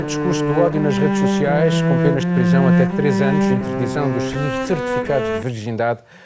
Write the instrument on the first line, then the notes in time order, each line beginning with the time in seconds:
cello
0.00 D3
0.72 G3
1.45 E3
2.19 F3
2.89 G3
3.59 C3
4.34 C4
4.69 B3
5.06 A3